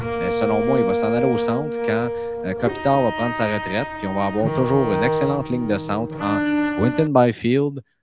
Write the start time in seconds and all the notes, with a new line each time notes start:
0.00 A#3
2.67 D#4
4.43 D#3
6.19 D4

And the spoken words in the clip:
Mais selon moi, il va s'en aller au centre quand euh, Kopitar va prendre sa retraite. Puis on va avoir toujours une excellente ligne de centre en Quentin Byfield,